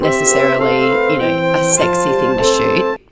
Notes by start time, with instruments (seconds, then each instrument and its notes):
0.00 tuba C4, trombone C4, horn G4, trumpet E5
0.31 tuba B3
0.58 tuba A3, horn A4, trumpet F5
0.89 horn B4
1.19 tuba E3, horn C5, trumpet G5
1.75 tuba F3, trombone F4, trumpet A5
2.07 tuba G3
2.37 tuba A3, trombone C4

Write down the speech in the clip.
necessarily, you know, a sexy thing to shoot,